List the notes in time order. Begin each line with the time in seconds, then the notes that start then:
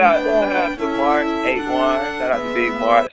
0.00 B3 D4 B4 G5
0.75 C#4 E4 A4 E5
1.54 D4 F#5
2.31 G#3 B3 B4 E5